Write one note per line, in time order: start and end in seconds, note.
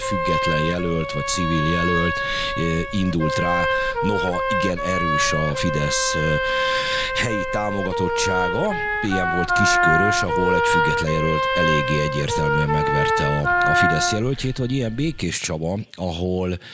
0.00 0.76 C5
0.76 3.13 C#5
3.19 3.94 C5
3.94 4.31 A#4
4.31 4.70 C5
4.75 5.53 C#5
5.53 7.90 C5
7.90 8.68 A#4
8.68 9.08 G#4
9.09 9.47 F#4
9.47 10.26 F4
10.27 11.06 A#4
11.06 12.24 C5
12.27 12.66 A#4
12.67 13.42 A4
13.42 14.21 F4